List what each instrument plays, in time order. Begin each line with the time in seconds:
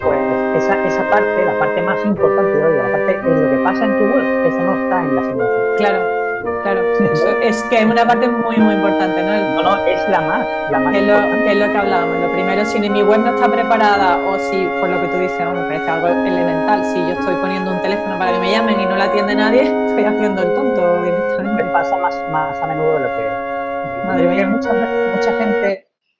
0.00 tuba C4, trombone D#4, horn G4, trumpet C5
1.05 tuba G#3, horn C5
2.15 tuba G3, trombone G4, horn B4, trumpet D5
3.21 tuba C4, horn C5, trumpet D#5
5.33 tuba A3, trombone F4, trumpet F5
6.43 tuba A#3, horn A#4, trumpet D5
8.56 trombone D#4, tuba D#4, trumpet G5
9.65 tuba C#4
10.70 tuba C4, horn G#4, trumpet D#5
11.78 tuba A#3, trombone C#4, trumpet F5
12.85 tuba G#3, trombone C4, trumpet F#5
13.90 trombone C#4, trumpet F5
13.96 tuba C#4
15.54 trumpet F#5
16.05 tuba C4, trombone D#4, trumpet G#5
17.13 trombone C#4, tuba C#4
17.68 trombone D#4
18.22 tuba A#3, trombone F4, horn C#5
18.74 trumpet F#5
19.27 tuba C4, trombone D#4, horn G#4
20.34 tuba G#3, trombone G#4, horn C5
21.40 tuba C#4, horn C#5, trumpet F5
24.10 tuba C4
24.63 tuba A#3, trombone A#4, trumpet F#5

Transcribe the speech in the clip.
Pues esa, esa parte, la parte más importante, ya lo digo, la parte es lo que pasa en tu web, eso no está en la simulación. Claro. Claro, eso es que es una parte muy, muy importante, ¿no? no, no, es la más, la más que es, lo, que es lo que hablábamos. Lo primero, si mi web no está preparada o si, por lo que tú dices, me parece algo elemental, si yo estoy poniendo un teléfono para que me llamen y no la atiende nadie, estoy haciendo el tonto directamente. Me pasa más, más a menudo de lo que... Madre mía. Muchas veces, mucha gente